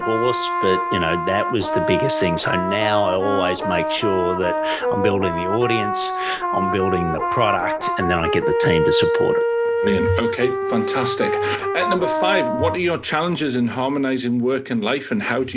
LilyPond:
\new Staff \with { instrumentName = "trombone" } { \time 4/4 \tempo 4 = 150 f'1 | dis'2 e'4 dis'4 | cis'4 dis'4 e'4 dis'4 | b4 e'4 fis'2 |
f'4 fis'4 f'4 dis'8 f'8 | fis'8 gis'8 ais'2.~ | ais'2 g'2 | gis'4 g'8 f'8 dis'2 | }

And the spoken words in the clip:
horse, but you know, that was the biggest thing. So now I always make sure that I'm building the audience, I'm building the product, and then I get the team to support it. Brilliant. Okay, fantastic. At number five, what are your challenges in harmonizing work and life and how do